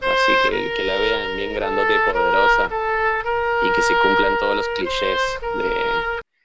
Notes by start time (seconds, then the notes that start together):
0.01 C5
0.51 A#4
1.61 A4
2.14 A#4
2.70 A4
3.24 A#4
4.85 C5
5.42 A#4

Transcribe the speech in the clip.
así que, que la vean bien grandote y poderosa y que se cumplan todos los clichés de